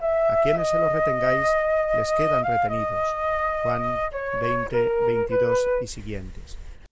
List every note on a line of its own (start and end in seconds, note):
0.00 0.57 E5
0.57 2.43 D#5
2.43 2.68 F5
2.68 4.11 D#5
4.11 4.69 C#5
4.71 5.28 A#4
5.29 5.86 B4